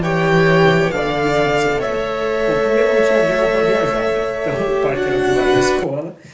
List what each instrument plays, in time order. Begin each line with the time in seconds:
0.00 cello E3, viola G4, violin C#5 G5
0.91 cello D3, viola A4, violin D5 F5
1.79 cello A3, violin C#5 E5
4.52 viola G4
4.92 cello D4, viola F#4, violin F#5
5.36 violin B4